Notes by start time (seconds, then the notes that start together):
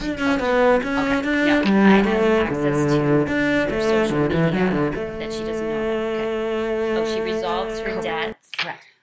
0.00 D4
0.18 C#4
0.39 B3
0.83 C#4
1.24 D4
1.64 G3
2.04 A3
2.49 D3
3.27 D4
3.70 A3
4.10 D3
4.32 E3
4.53 F#3
4.71 D3
4.95 A3